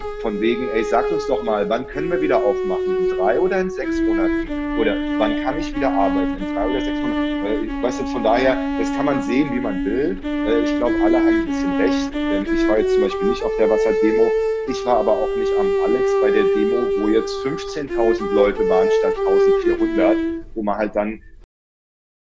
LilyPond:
\new Staff \with { instrumentName = "viola" } { \time 4/4 \tempo 4 = 94 gis'2. fis'4~ | fis'2 e'4 d'4~ | d'4 cis'4 d'2 | cis'1 |
d'4 e'4 cis'4 d'8 e'8 | fis'8 g'8 a'2 g'4~ | g'1 | f'8 g'8 a'4 g'8. f'16 e'4 | }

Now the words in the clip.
von wegen, ey, sagt uns doch mal, wann können wir wieder aufmachen? In drei oder in sechs Monaten? Oder wann kann ich wieder arbeiten? In drei oder sechs Monaten? Äh, weißt du, von daher, das kann man sehen, wie man will. Äh, ich glaube, alle haben ein bisschen recht. Ähm, ich war jetzt zum Beispiel nicht auf der Wasserdemo. Ich war aber auch nicht am Alex bei der Demo, wo jetzt 15.000 Leute waren statt 1.400 wo man halt dann,